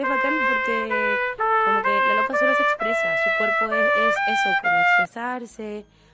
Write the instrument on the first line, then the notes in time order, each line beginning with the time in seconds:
trumpet
0.03 C5
0.89 B4
1.38 A4
1.83 C5
2.32 D5
2.79 E5
3.70 D5
4.15 G5
4.63 F5